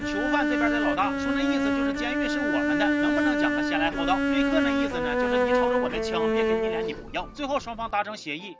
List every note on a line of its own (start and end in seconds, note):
0.00 0.98 D4
0.98 1.94 C#4
1.94 3.91 D4
3.93 4.90 C#4
4.90 5.89 B3
5.92 6.91 A3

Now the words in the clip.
囚犯这边的老大说，那意思就是监狱是我们的，能不能讲个先来后到？瑞克那意思呢，就是你瞅瞅我的枪，别给你脸，你不要。最后双方达成协议。